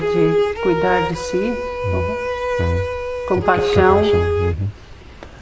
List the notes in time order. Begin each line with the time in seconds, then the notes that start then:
0.00 G#4
0.56 A#4
1.14 B4
3.40 G#4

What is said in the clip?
de cuidar de si, Mm. compaixão, Compassion, mhm.